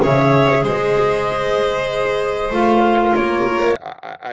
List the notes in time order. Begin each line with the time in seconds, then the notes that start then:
0.00 C#3 G#4 C#5 E5
0.62 G#3 C5 D#5
2.50 A3 F4 F5
3.14 A#3 A#4 C#5